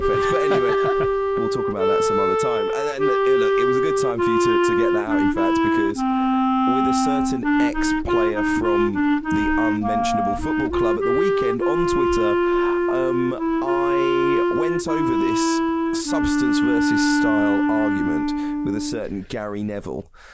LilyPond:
\new Staff \with { instrumentName = "clarinet" } { \time 4/4 \tempo 4 = 101 g'2. a'4~ | a'4 g'2 f'4~ | f'8 d'8 e'4 c'2~ | c'8 d'8 dis'8 f'8 dis'8 f'8 d'8 dis'8~ |
dis'8 ais4 dis'8 f'8 g'4 f'8~ | f'2~ f'8 e'8 f'4~ | f'4 e'2 d'4~ | d'1 | }